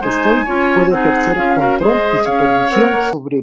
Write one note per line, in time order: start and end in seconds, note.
0.00 0.44 G#3
0.00 0.45 D#4
0.00 0.45 C5
0.00 0.90 G#5
0.45 0.89 C#4
0.45 0.90 F4
0.45 0.89 C#5
0.89 1.33 C4
0.89 1.35 D#4
0.89 1.59 G#4
0.89 1.35 F#5
1.35 1.81 C#4
1.35 1.58 F4
1.35 1.80 F5
1.58 1.79 F#4
1.58 1.79 A#4
1.79 2.25 G#3
1.79 2.68 G#4
1.79 2.23 C5
1.85 2.25 D#5
2.24 2.70 C#4
2.24 3.13 C#5
2.24 2.69 F5
2.69 2.91 C4
2.69 3.13 A#4
2.69 3.13 F#5
2.91 3.13 A#3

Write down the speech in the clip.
que estoy puedo ejercer control y supervisión sobre